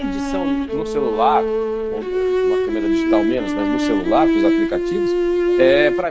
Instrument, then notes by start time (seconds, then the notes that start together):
viola
0.00 C#4
0.67 A3
2.01 F#4
2.68 E4
3.39 D4
4.04 E4
4.69 F4